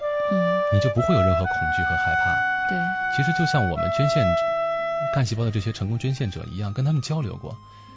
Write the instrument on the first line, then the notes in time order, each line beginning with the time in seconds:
clarinet
0.00 D5
0.95 E5
1.43 F#5
3.75 E5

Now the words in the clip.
嗯，你就不会有任何恐惧和害怕。对。其实就像我们捐献干细胞的这些成功捐献者一样，跟他们交流过，